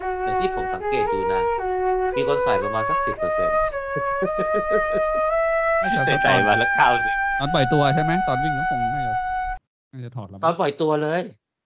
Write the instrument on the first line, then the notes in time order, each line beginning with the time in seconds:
flute
0.00 F#4
0.79 G#4
1.06 A#4
1.58 F#4
2.12 B4
2.61 C#5
3.17 D#5
3.71 C#5
4.24 D#5
5.30 E5
5.83 G5
7.43 F#5